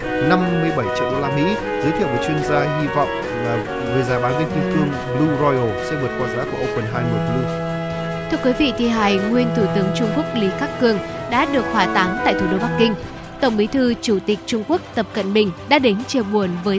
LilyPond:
<<
  \new Staff \with { instrumentName = "clarinet" } { \time 4/4 \tempo 4 = 148 b'4 cis''4 dis''4 cis''4 | b'4 cis''4 dis''4 cis''4 | b'4 cis''4 dis''4 cis''4 | dis''1~ |
dis''4 e''2.~ | e''4.~ e''16 dis''4~ dis''16 e''4~ | e''1 | gis''4 fis''2 gis''4 | }
  \new Staff \with { instrumentName = "flute" } { \time 4/4 fis'2 b'4 ais'4 | gis'4. fis'4 b'8 ais'4 | gis'4 fis'2.~ | fis'2 b'2~ |
b'1~ | b'1~ | b'1 | cis''2 b'2 | }
  \new Staff \with { instrumentName = "cello" } { \time 4/4 dis'4 fis'2~ fis'8. e'16 | dis'4 cis'4 b8 fis'4 e'8 | dis'4 cis'4 b4 fis4 | b2 fis'2 |
gis'8. a'16 gis'2.~ | gis'2 a'8 fis'8 gis'4~ | gis'1 | e'2 dis'4 b4 | }
  \new Staff \with { instrumentName = "double bass" } { \time 4/4 b4 ais4 b4 fis4 | gis4 ais4 b4 fis4 | gis4 ais4 b4 ais4 | b4 b,4 b4 a4 |
gis4 e2.~ | e4 gis4 b4 e4~ | e2. e'8 dis'8 | cis'8 b8 a4 b4 e4 | }
>>